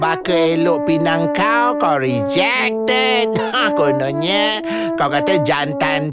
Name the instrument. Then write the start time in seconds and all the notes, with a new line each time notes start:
horn
0.00 F#4
0.25 E4
0.50 D4
2.01 C#4
2.55 A3
3.54 D4
4.04 E4
4.27 D4
4.54 E4
5.03 D4
5.58 C#4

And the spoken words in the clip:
baka elok pinang kau, kau rejected. Kononnya, kau kata jantan